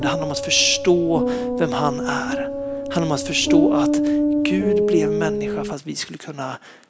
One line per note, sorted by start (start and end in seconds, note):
0.00 1.13 C#4
1.13 2.28 B3
2.28 3.44 C#4
3.46 4.59 D4
4.59 5.73 G#3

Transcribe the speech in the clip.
Det handlar om att förstå vem han är. Det handlar om att förstå att Gud blev människa för att vi skulle kunna